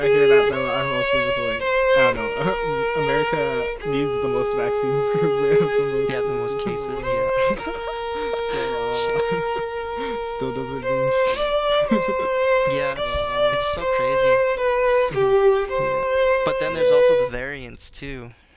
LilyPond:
\new Staff \with { instrumentName = "violin" } { \time 4/4 \tempo 4 = 111 gis'4 cis''2 c''4 | ais'2. gis'4~ | gis'1~ | gis'4 c''4 ais'2~ |
ais'1 | c''4 d''4 c''2 | d''4. c''4. b'4 | g'4 c''2 b'4 | }